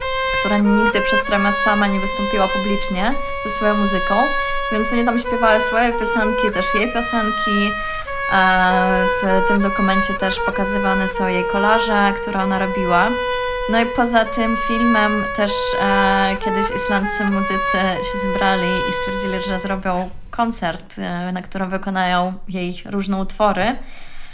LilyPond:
\new Staff \with { instrumentName = "oboe" } { \time 4/4 \tempo 4 = 97 c''4 ais'8 c''8 cis''4 c''4~ | c''4 cis''2.~ | cis''8 b'4 ais'8 b'8 cis''8 dis''4~ | dis''4 cis''4 b'4 ais'8 cis''8~ |
cis''8 b'16 ais'16 b'4 ais'2 | b'2. cis''4~ | cis''4 b'4. a'8 b'8 gis'8 | cis''4 b'2. | }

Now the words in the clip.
która nigdy przez tremę sama nie wystąpiła publicznie ze swoją muzyką, więc oni tam śpiewały swoje piosenki, też jej piosenki. W tym dokumencie też pokazywane są jej kolaże, które ona robiła. No i poza tym filmem też e, kiedyś islandzcy muzycy się zebrali i stwierdzili, że zrobią koncert, e, na którym wykonają jej różne utwory.